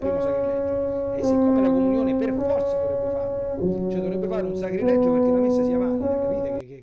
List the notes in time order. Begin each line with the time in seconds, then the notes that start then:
0.01 C#4
1.20 C4
2.37 C#4
3.60 F#3
4.80 B3
6.00 C#4